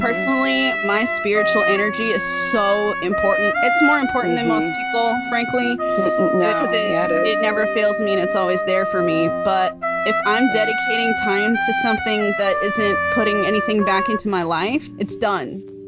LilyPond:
\new Staff \with { instrumentName = "trumpet" } { \time 4/4 \tempo 4 = 135 e''2. dis''4 | cis''2. dis''4 | f''4 fis''2.~ | fis''4 dis''2.~ |
dis''1~ | dis''2 e''4 fis''4~ | fis''2 g''4 fis''8 e''8 | d''2. cis''4 | }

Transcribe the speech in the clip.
Personally, my spiritual energy is so important. It's more important than most mm-hmm. people, frankly No, because it, yeah, it it, never fails me and it's always there for me. But if I'm dedicating time to something that isn't putting anything back into my life, it's done.